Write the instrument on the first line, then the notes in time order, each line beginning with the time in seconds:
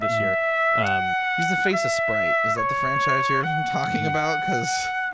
trumpet
0.00 E5
0.84 F#5
1.72 E5
2.56 C#5
3.43 F#5